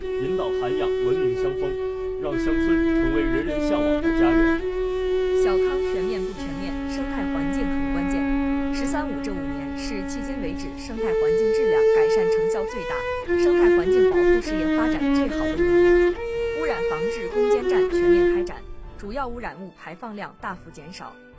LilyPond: \new Staff \with { instrumentName = "viola" } { \time 4/4 \tempo 4 = 104 fis'1 | e'2 d'4 e'4 | fis'2. cis'4~ | cis'1~ |
cis'2. a'4~ | a'2 b'4 f'4 | fis'8 f'8 dis'4 cis'8 dis'8 f'4 | ais'2 gis'8 fis'8 f'4 | }